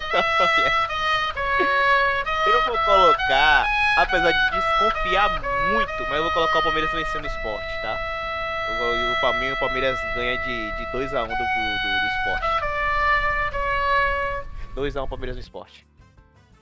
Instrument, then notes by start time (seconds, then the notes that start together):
oboe
0.00 E5
0.88 D#5
1.35 C#5
2.25 D#5
2.73 E5
3.18 F#5
3.62 G#5
4.07 F#5
4.51 E5
4.94 D#5
5.42 C#5
5.86 D#5
7.23 E5
11.29 F#5
12.41 E5
12.61 D5
13.52 C#5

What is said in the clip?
olha. Eu vou colocar, apesar de desconfiar muito, mas eu vou colocar o Palmeiras vencendo o esporte, tá? O, o, Palmeiras, o Palmeiras ganha de, de 2x1 um do, do, do esporte. 2x1 Palmeiras no esporte.